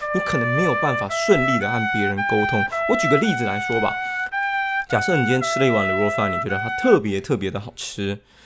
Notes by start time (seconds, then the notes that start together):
0.00 D5
1.09 E5
1.60 F#5
2.16 G5
2.71 E5
3.22 F#5
4.31 G5
4.89 F#5
5.40 E5
6.48 F#5